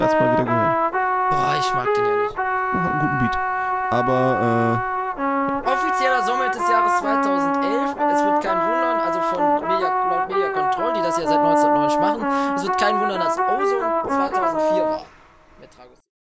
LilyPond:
\new Staff \with { instrumentName = "trombone" } { \time 4/4 \tempo 4 = 128 dis'4 e'4 fis'2 | gis'4 fis'2.~ | fis'2. cis'4 | fis'2 f'4 cis'4~ |
cis'4 d'4 e'2 | d'8 e'8 fis'4 g'8 fis'8 e'4 | d'2 cis'4 fis'4 | e'8 fis'8 g'8 e'8 cis'8 fis'16 e'16 dis'4 | }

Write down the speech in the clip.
ersten Mal wieder gehört. Boah, ich mag den ja nicht. Oh, Hat einen guten Beat. Aber, Offizieller Sommerhit des Jahres 2011. Es wird kein wundern, also von Media, laut Media Control, die das ja seit 1990 machen, es wird kein wundern, dass Ozone 2004 war. Mit Dragos.